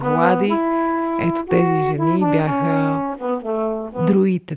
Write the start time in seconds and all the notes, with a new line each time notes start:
0.01 B3
0.47 E4
1.46 F#4
1.95 E4
2.18 D4
2.43 C#4
3.18 B3
3.41 A3
3.92 B3